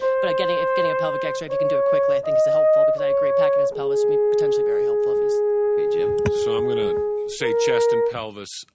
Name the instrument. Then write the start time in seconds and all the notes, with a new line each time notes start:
horn
0.00 C5
1.48 C#5
2.23 D#5
2.97 C#5
3.72 G#4
7.39 A#4